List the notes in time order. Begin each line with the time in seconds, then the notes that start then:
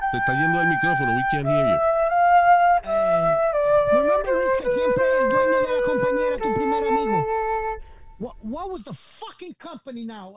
0.00 G5
1.43 E5
2.09 F5
2.86 E5
3.52 D5
4.25 C5
4.63 B4
4.97 C5
5.66 B4
6.39 A4